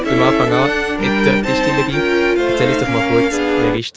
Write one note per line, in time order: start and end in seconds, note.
0.00 0.47 C#4
0.00 0.47 E4
0.00 0.96 A4
0.00 0.51 E5
0.47 0.94 D4
0.47 1.43 D4
0.47 0.98 F#5
0.96 1.44 G3
0.96 1.43 A#4
0.96 1.43 G5
1.43 1.90 C4
1.43 1.90 D#4
1.43 1.90 C5
1.43 1.90 A5
1.90 2.37 C#4
1.90 2.59 F4
1.90 2.37 A#4
1.90 2.35 G5
2.35 2.84 A3
2.35 2.84 C5
2.35 3.76 F5
2.59 2.83 D#4
2.83 3.31 A#3
2.83 3.30 C#4
2.83 3.31 A#4
3.30 3.78 B3
3.30 3.77 D4
3.30 3.78 G#4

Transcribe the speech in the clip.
beim Anfang an. Etter Distillerie. Erzähl uns doch mal kurz, wer ist